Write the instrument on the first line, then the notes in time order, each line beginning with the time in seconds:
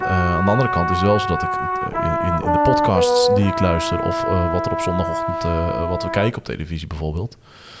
trombone
0.00 F#4
1.93 E4
2.44 D4
2.92 B3
3.41 E4